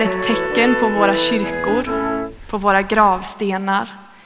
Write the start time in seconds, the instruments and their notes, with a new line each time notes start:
0.00 bassoon F#3, clarinet F#4, oboe A4, flute C#5
0.27 bassoon E3
0.49 bassoon D3, flute B4
0.70 bassoon B2
0.93 bassoon E3, clarinet E4
1.39 bassoon E2, oboe G#4
1.61 clarinet D4
1.83 bassoon A2, clarinet C#4, oboe E4, flute A4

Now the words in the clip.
ett tecken på våra kyrkor, på våra gravstenar.